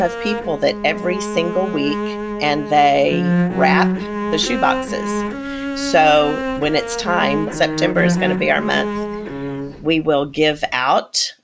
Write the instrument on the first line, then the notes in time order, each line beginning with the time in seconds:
cello
0.00 A#3
0.43 G#3
3.10 F3
3.51 F#3
3.99 G#3
4.45 C4
4.87 G#3
5.31 C#4
6.16 C4
6.64 A#3
7.04 G#3
7.53 D#3
7.96 F3
8.16 F#3
8.38 G#3
9.27 C#3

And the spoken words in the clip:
of people that every single week and they wrap the shoe boxes. So when it's time, September is going to be our month. We will give out.